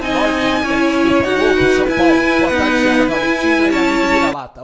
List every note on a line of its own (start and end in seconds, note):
0.00 0.62 C4
0.00 0.63 D#4
0.00 0.63 D#5
0.00 1.23 G#5
0.63 1.24 C#4
0.63 1.25 E4
0.63 1.55 C#5
1.23 1.86 D#4
1.23 1.87 F#4
1.23 1.85 F#5
1.55 3.70 B4
1.87 2.49 E4
1.87 2.51 E4
1.87 2.47 G#5
2.47 3.10 B3
2.47 3.08 D#4
2.47 3.08 F#5
3.08 3.70 E4
3.08 4.34 E4
3.08 3.71 G#5
3.70 4.33 C#4
3.70 4.32 C#5
3.70 4.33 A5